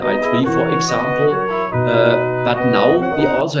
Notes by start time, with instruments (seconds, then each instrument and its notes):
0.00 tuba B3, trombone D#4, horn F#4, trumpet D#5
0.20 trombone E4, horn G#4
0.41 tuba E3, trombone F#4, horn A#4, trumpet C#5
0.87 tuba B3, horn B4, trumpet D#5
1.30 tuba F#3, horn A#4, trumpet C#5
1.49 trombone E4
1.70 tuba B2, trombone D#4, horn F#4, trumpet B4
2.53 tuba B3, trombone F#4, horn B4, trumpet D#5
2.98 tuba C4, horn C#5, trumpet F#5
3.10 tuba A#3, horn D#5
3.19 tuba C4, trombone D#4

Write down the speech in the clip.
i3, for example. Uh, but now we also